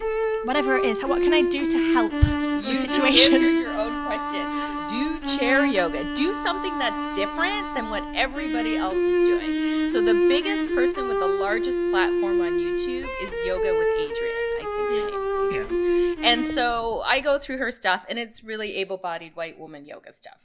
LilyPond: \new Staff \with { instrumentName = "viola" } { \time 4/4 \tempo 4 = 115 a'4 g'4 f'4 e'4 | d'4 c'8 d'8 e'4 d'4~ | d'2 cis'4 d'4~ | d'1 |
dis'4 f'4 dis'4 f'4 | dis'8 f'8 g'4 f'2~ | f'4 c''8 ais'8 a'4 ais'4 | gis'4 g'4 f'4 dis'4 | }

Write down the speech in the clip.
whatever it is. How, what can I do to help you just answered your own question. Do chair yoga. Do something that's different than what everybody else is doing. So the biggest person with the largest platform on YouTube is Yoga with Adriene. I think yeah. her name is Adriene. Yeah. And so I go through her stuff and it's really able-bodied white woman yoga stuff,